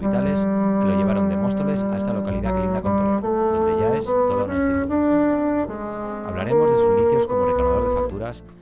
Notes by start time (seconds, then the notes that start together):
0.00 G3
2.43 F#3
2.82 G3
3.21 A3
4.04 B3
4.46 C#4
4.88 D4
5.67 G#3
6.48 A#3
7.26 B3